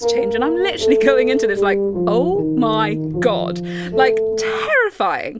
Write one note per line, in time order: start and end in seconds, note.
0.01 0.79 A#3
0.79 1.55 A3
1.55 1.94 G3
1.94 2.33 F3
2.34 3.12 D#3
3.13 3.91 F3
3.91 4.69 A3